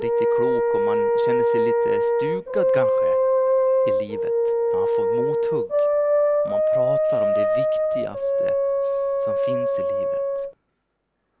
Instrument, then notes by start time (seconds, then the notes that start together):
horn
0.00 A#4
2.46 C5
4.09 A#4
5.69 D5
6.48 D#5
8.11 C#5